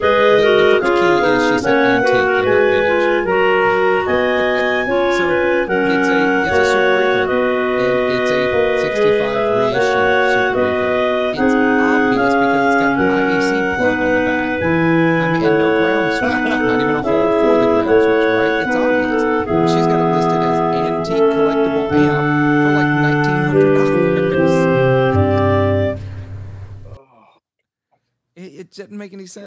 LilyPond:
<<
  \new Staff \with { instrumentName = "clarinet" } { \time 4/4 \tempo 4 = 74 dis''4 f''4 fis''4 gis''4 | ais''4 gis''2 fis''4~ | fis''4 dis''2~ dis''8 e''8 | fis''4 dis''4 fis''4 f''4 |
fis''2 gis''4 fis''4~ | fis''4 e''4 fis''2 | e''2. fis''4~ | fis''4 b'4 c''4 d''4 | }
  \new Staff \with { instrumentName = "clarinet" } { \time 4/4 b'8 ais'8 gis'4 cis''8 b'16 ais'16 b'4 | ais'4 dis''4 cis''8 b'8 ais'4 | cis''4 b'2. | cis''4 b'4 gis'2 |
ais'4 b'2 cis''4 | b'8 a'8 gis'4 cis''4 b'8 a'8 | gis'2 a'2~ | a'4 g'2. | }
  \new Staff \with { instrumentName = "clarinet" } { \time 4/4 gis'8 fis'8 f'8 dis'8 cis'8 fis'4 f'8 | fis'2 f'4 cis'4 | fis'2. gis'4 | fis'2 dis'4 cis'4~ |
cis'4 dis'4 e'2 | dis'4 e'2 dis'4 | b2 cis'4 d'4~ | d'2 c'2 | }
  \new Staff \with { instrumentName = "tuba" } { \time 4/4 gis4 cis'8 b8 ais4 gis4 | fis4 b4 cis'4 fis4 | ais4 b4. ais8 gis4 | ais4 b4 c'4 cis'4 |
fis4 b4 e4 a4 | b4 cis'8 b8 a4 b4 | e2 a4 d4~ | d4 g8 f8 e8 c8 g,4 | }
>>